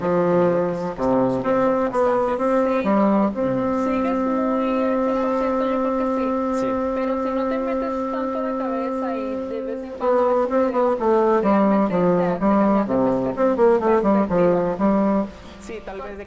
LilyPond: \new Staff \with { instrumentName = "bassoon" } { \time 4/4 \tempo 4 = 126 f2 c4 c'4 | b4 c'4 g4 c'4~ | c'1~ | c'1~ |
c'1~ | c'4 b4 c'8 b8 a4 | g4 f4 g4 c4 | c'8 ais8 a8 g8 f4 g4 | }